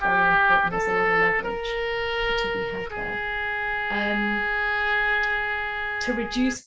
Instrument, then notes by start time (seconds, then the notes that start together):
oboe
0.00 G4
0.71 A4
1.43 A#4
2.90 G#4